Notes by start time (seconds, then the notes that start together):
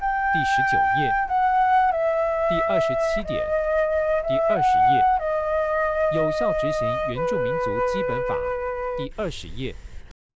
0.00 G5
1.27 F#5
1.92 E5
3.24 D#5
4.22 E5
4.55 F#5
5.19 D#5
7.14 B4